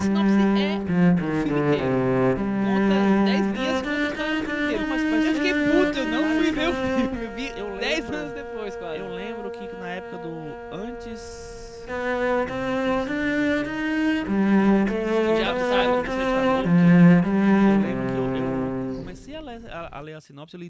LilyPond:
\new Staff \with { instrumentName = "cello" } { \time 4/4 \tempo 4 = 101 g4. f8 dis8 d8 c4 | g2 c'8 d'8 dis'8 d'8 | dis'4 d'4 dis'4 c'4 | ais1~ |
ais1 | b4 c'4 d'4 dis'4 | g4 a4 b4 c'4 | f4 g4 c2 | }